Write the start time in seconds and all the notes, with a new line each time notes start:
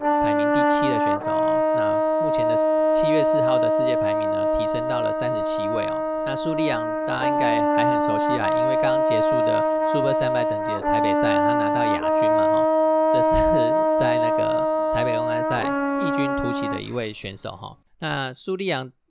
0.00 D4
1.20 D#4
7.21 D4
8.40 D#4
10.81 D4
12.00 D#4
15.62 C#4